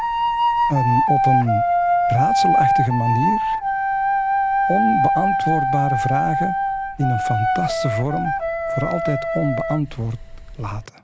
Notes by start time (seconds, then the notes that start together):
0.00 A#5
0.73 A5
1.07 G5
1.45 F5
2.15 G5
2.88 A5
3.59 G5
6.98 F#5
7.67 E5
8.08 F#5
8.24 G5
8.39 E5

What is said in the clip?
een, op een raadselachtige manier onbeantwoordbare vragen in een fantastische vorm voor altijd onbeantwoord laten.